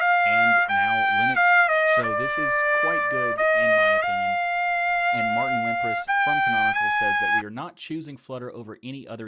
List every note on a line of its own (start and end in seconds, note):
0.00 0.67 F5
0.68 1.35 G5
1.35 1.68 F5
1.68 2.02 D#5
2.03 3.36 D5
3.36 4.02 D#5
4.02 6.04 F5
6.07 6.74 G5
6.74 7.41 G#5